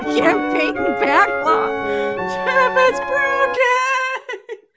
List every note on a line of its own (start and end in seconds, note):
0.00 0.75 D4
0.00 0.76 F#4
0.00 0.37 A4
0.00 0.71 F#5
0.38 0.72 B4
0.72 1.46 G#4
0.72 3.22 C#5
0.72 1.45 F5
0.78 1.45 C#4
1.45 1.81 A3
1.45 2.16 C#4
1.45 2.17 F#5
1.82 2.17 G#3
2.16 2.87 F#3
2.16 2.87 F#4
2.16 2.88 A5
2.87 3.57 C#4
2.87 3.57 F4
2.87 3.57 G#5
3.24 3.57 B4